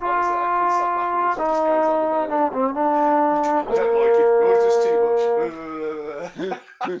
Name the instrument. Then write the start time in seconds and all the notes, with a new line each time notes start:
trombone
0.00 F4
1.38 D#4
2.29 D4
2.52 C4
2.74 D4
3.69 A#3